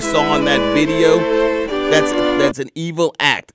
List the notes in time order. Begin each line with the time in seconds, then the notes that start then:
0.00 G#3 E4 B4 E5
0.41 D5
0.81 A3 A4 C5
1.67 B3 D4 G4 D5
2.11 F4